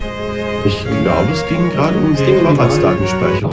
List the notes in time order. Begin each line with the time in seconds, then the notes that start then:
0.00 G#3 G#4 C5 D#5
0.84 C#4 C#5 F5
1.05 C4
1.26 A#3 A#4
1.49 G#3
1.71 F#3 D#5
2.12 G#3 G#4 C5
2.35 F#4
2.55 C#3 F4 G#4 C#5
2.99 F#3 F#4 A#4
3.21 G#3 B4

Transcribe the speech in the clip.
Ich glaube, es ging gerade um um die Vorratsdatenspeicherung.